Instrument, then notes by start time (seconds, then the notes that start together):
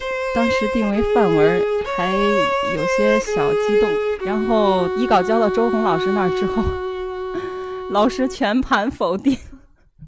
violin
0.00 C5
0.93 G#4
1.84 C#5
2.77 C5
3.26 G#4
4.19 F#4